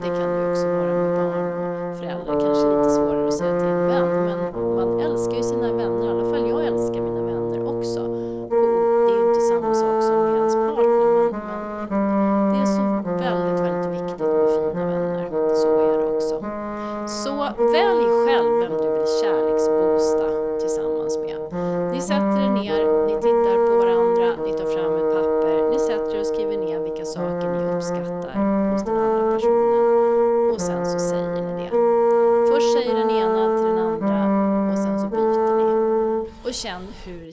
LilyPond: \new Staff \with { instrumentName = "bassoon" } { \time 4/4 \tempo 4 = 53 f2 d4 f4 | ais,2.~ ais,8 ais8~ | ais8 a4 ais8 gis8 g4 f8~ | f8 dis8 f8 dis4 gis4 ais8~ |
ais8 dis2~ dis8 f8 g8 | dis8 ais4 dis2~ dis8 | f4 g8 a8 ais4 f4 | ais4 a4 g4 a4 | }